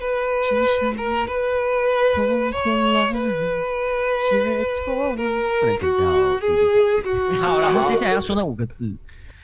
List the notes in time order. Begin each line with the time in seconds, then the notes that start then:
0.00 B4
0.97 A#4
1.27 B4
2.51 C#5
3.13 B4
5.17 A#4
5.82 F#4
6.41 G#4
7.04 F#4